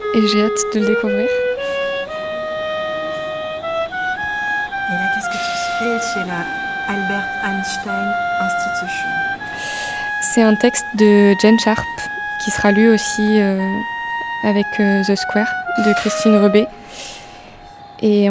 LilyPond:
\new Staff \with { instrumentName = "clarinet" } { \time 4/4 \tempo 4 = 115 gis'4. ais'8 b'4 cis''4 | dis''2. e''8 fis''8 | gis''4 g''4 f''2 | g''2. f''4~ |
f''4 g''4 gis''2~ | gis''4 ais''2 gis''4~ | gis''2 ais''2 | gis''4 fis''4 f''8. dis''4~ dis''16 | }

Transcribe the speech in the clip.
Et j'ai hâte de le découvrir. Et là, qu'est-ce que tu fais chez la Albert Einstein Institution? C'est un texte de Jane Sharp qui sera lu aussi euh, avec euh, The Square de Christine Rebet. Et